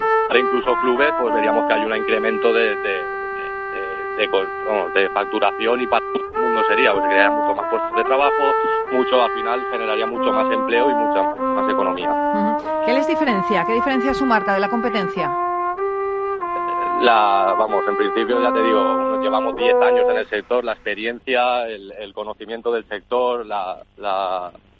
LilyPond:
\new Staff \with { instrumentName = "trombone" } { \time 4/4 \tempo 4 = 95 a'8 g'8 f'8 e'8 d'4 g'4~ | g'1~ | g'2 a'4 d'4 | e'8 f'16 g'16 a'4 g'2 |
c'4 d'4 c'4 d'4 | dis'4 f'4 g'2 | f'4 g'4 f'2 | g'4 c'2 b4 | }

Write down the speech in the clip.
para incluso clubes, pues veríamos que hay un incremento de, de, de, facturación y para todo el mundo sería, pues se crearían mucho más puestos de trabajo, mucho al final generaría mucho más empleo y mucha más economía. ¿Qué les diferencia? ¿Qué diferencia su marca de la competencia? La, vamos, en principio ya te digo, unos llevamos 10 años en el sector, la experiencia, el, el conocimiento del sector, la, la,